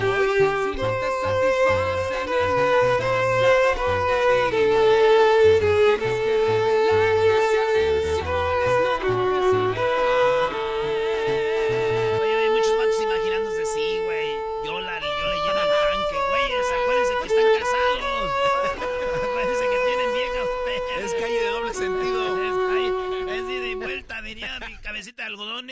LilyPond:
\new Staff \with { instrumentName = "violin" } { \time 4/4 \tempo 4 = 80 g'4 c''2 b'4 | c''4 b'4 a'4. gis'8 | a'2. b'4 | fis'4 b'4 a'2~ |
a'1 | d''4. cis''8 b'4 a'8 b'8 | cis''4 b'2. | ais'4 fis'2. | }